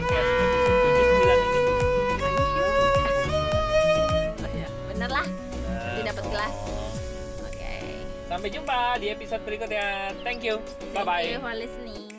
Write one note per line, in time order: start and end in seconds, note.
0.00 2.18 B4
2.19 3.28 C#5
3.28 4.35 D#5
4.35 11.98 C#5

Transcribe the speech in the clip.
podcast episode 79 ini. Are you sure? 79 ya. Oh ya, bener lah. Nanti dapat Oh. gelas. Sampai jumpa di episode berikutnya. Thank you. Thank Bye bye. you for listening.